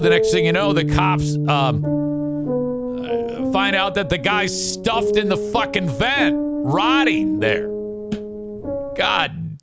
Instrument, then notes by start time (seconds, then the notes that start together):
tuba
0.00 A3
0.59 D3
1.83 D4
2.46 B3
3.07 A#3
3.37 C4
3.67 C#4
4.28 F#3
4.94 G#3
5.53 C#4
6.17 D4
6.78 D#4
7.38 G#3
8.63 C#4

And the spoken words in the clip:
The next thing you know, the cops um, uh, find out that the guy's stuffed in the fucking vent, rotting there. God